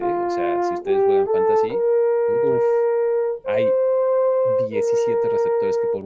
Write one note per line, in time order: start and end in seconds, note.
0.00 0.84 F4
0.85 1.26 G4
1.26 1.69 A4
1.70 3.41 A#4
3.44 4.71 C5
4.71 6.00 A#4